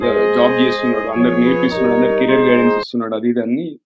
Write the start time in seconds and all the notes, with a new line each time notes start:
0.00 G#3 G#4 C5 D#5
1.11 F3 C#5
1.42 B4
1.69 G3 D#4 A#4
2.26 G#3 G#4 C5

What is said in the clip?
జాబ్ చేస్తున్నాడు అందరికి నేర్పిస్తున్నాడు అందరు కెరియర్ గైడెన్స్ ఇస్తున్నాడు అది ఇది అని